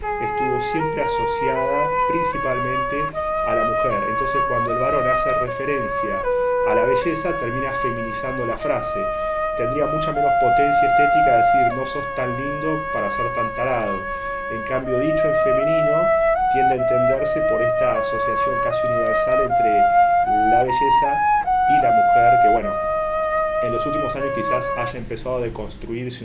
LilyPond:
\new Staff \with { instrumentName = "flute" } { \time 4/4 \tempo 4 = 77 gis'4 ais'4 b'4 cis''4 | dis''4 cis''4 dis''4 cis''4 | b'4 cis''2 dis''4~ | dis''4 f''2 cis''4~ |
cis''2. dis''4 | e''4 fis''8 e''8 dis''4 cis''4 | dis''4 f''4 fis''8 ais''8 gis''8 fis''8 | f''4 dis''2 cis''4 | }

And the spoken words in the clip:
estuvo siempre asociada principalmente a la mujer. Entonces cuando el varón hace referencia a la belleza, termina feminizando la frase. Tendría mucha menos potencia estética decir no sos tan lindo para ser tan tarado. En cambio, dicho en femenino, tiende a entenderse por esta asociación casi universal entre la belleza y la mujer, que bueno, en los últimos años quizás haya empezado a deconstruirse